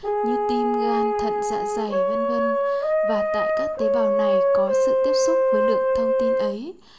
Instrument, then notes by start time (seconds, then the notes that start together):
horn
0.03 G#4
1.89 C#5
2.81 D#5
3.78 C#5
4.67 C5